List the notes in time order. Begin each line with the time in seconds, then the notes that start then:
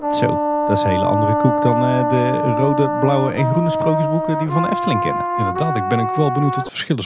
0.00 D4
3.36 D#4
4.47 F4
5.55 F#4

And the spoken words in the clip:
Zo, dat is een hele andere koek dan eh, de rode, blauwe en groene sprookjesboeken die we van de Efteling kennen. Inderdaad, ik ben ook wel benieuwd wat het verschil is.